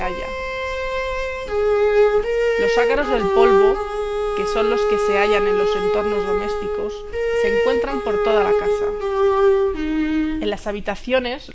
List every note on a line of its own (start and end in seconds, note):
0.00 1.48 C5
1.48 2.23 G#4
2.23 2.98 A#4
3.02 3.19 G#4
3.19 3.74 G4
3.74 7.12 G#4
7.12 7.87 A#4
7.89 9.00 G#4
9.00 9.74 G4
9.74 10.49 D#4